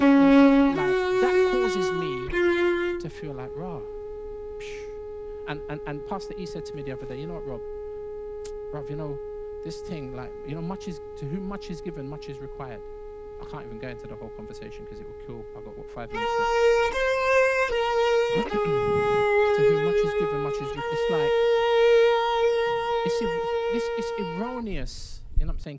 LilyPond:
\new Staff \with { instrumentName = "violin" } { \time 4/4 \tempo 4 = 78 cis'4 fis'2 f'4 | gis'1~ | gis'1~ | gis'1~ |
gis'1~ | gis'4 ais'4 c''4 ais'4 | gis'2. ais'4~ | ais'1 | }